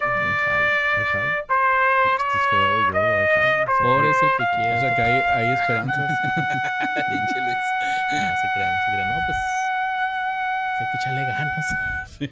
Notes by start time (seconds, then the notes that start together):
0.00 D5
1.49 C5
2.18 C#5
2.93 D#5
3.67 C5
4.38 F5
5.86 F#5